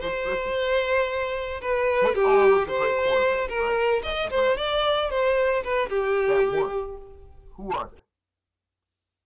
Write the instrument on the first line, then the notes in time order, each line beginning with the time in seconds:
violin
0.00 C5
1.61 B4
2.15 G4
2.67 C5
3.48 A#4
4.03 D#5
4.30 C5
4.57 D5
5.10 C5
5.63 B4
5.89 G4